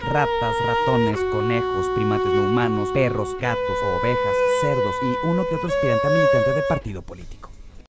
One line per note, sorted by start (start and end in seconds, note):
0.00 1.13 A#4
1.14 3.40 F#4
3.43 5.68 B4
5.68 6.81 C#5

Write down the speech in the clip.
Ratas, ratones, conejos, primates no humanos, perros, gatos, ovejas, cerdos y uno que otro aspirante a militante de partido político